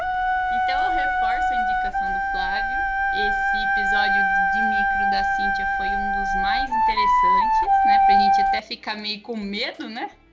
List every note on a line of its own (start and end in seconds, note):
0.00 1.90 F#5
1.91 6.68 G5
6.69 6.93 A5
6.94 7.41 B5
7.41 7.65 A5
7.65 8.59 G5